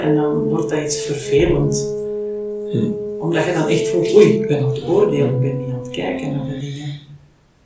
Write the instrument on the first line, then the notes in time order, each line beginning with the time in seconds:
tuba
0.02 A3
1.21 G#3
3.59 A3
4.81 B3
6.01 C4